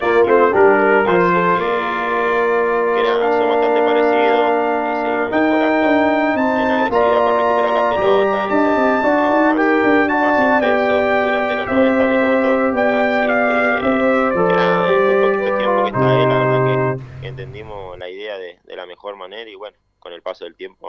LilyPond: <<
  \new Staff \with { instrumentName = "trumpet" } { \time 4/4 \tempo 4 = 113 d''8 c''8 ais'4 c''4 d''4~ | d''2 f''2~ | f''2 g''2 | a''4 ais''2. |
a''2 g''4 a''4 | g''2 e''2 | g''4 f''4 e''4 d''4~ | d''2 c''2 | }
  \new Staff \with { instrumentName = "horn" } { \time 4/4 f'4 g'8 ais'4 a'8 ais'4~ | ais'1~ | ais'1 | c''4 d''2. |
dis''4 d''4 ais'4 d''4~ | d''2 c''2 | d''2 c''2~ | c''4 b'4 g'2 | }
  \new Staff \with { instrumentName = "trombone" } { \time 4/4 ais8 c'8 d'4 f'2~ | f'2 d'2~ | d'2 dis'2~ | dis'4 f'2 g'4~ |
g'4 fis'4 g'4 fis'4 | g'1~ | g'2. a'4 | g'4. f'8 dis'2 | }
  \new Staff \with { instrumentName = "tuba" } { \time 4/4 ais8 a8 g4 f4 ais4~ | ais1~ | ais2 dis'4 d'4 | c'4 ais2 g4 |
d'8 c'8 d'8 dis'4 d'4 c'8 | b2 c'2 | b2 c'4 f4 | g2 c2 | }
>>